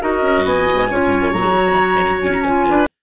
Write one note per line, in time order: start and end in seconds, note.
0.00 0.22 D#4
0.00 0.88 F#4
0.00 0.44 A#4
0.00 0.46 D#5
0.22 0.44 C#4
0.44 0.88 B3
0.44 0.88 D#5
0.44 1.32 G#5
0.90 1.32 C#4
0.90 1.34 F4
0.90 2.67 C#5
1.32 2.20 F#3
1.32 2.45 F#4
1.32 2.20 A#5
2.21 2.67 C#4
2.21 2.32 G#5
2.33 2.41 A#5
2.41 2.86 F4
2.41 2.86 G#5
2.68 2.86 D4
2.68 2.86 B4